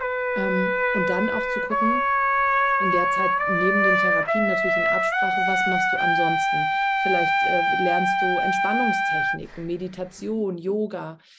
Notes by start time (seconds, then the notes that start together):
0.00 B4
1.69 C#5
3.39 D5
4.26 E5
5.12 F#5
5.97 G5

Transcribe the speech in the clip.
Ähm, und dann auch zu gucken, in der Zeit neben den Therapien natürlich in Absprache, was machst du ansonsten? Vielleicht äh, lernst du Entspannungstechniken, Meditation, Yoga.